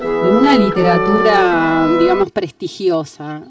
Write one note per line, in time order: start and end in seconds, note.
0.00 0.74 E3
0.00 0.72 B3
0.00 0.76 G#4
0.00 0.75 E5
0.72 1.50 F#3
0.72 1.48 F#4
0.72 1.51 A4
0.72 1.50 D5
1.50 2.23 G#3
1.50 2.23 B3
1.50 2.23 B4
1.50 2.23 E5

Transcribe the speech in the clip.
de, una literatura, digamos, prestigiosa.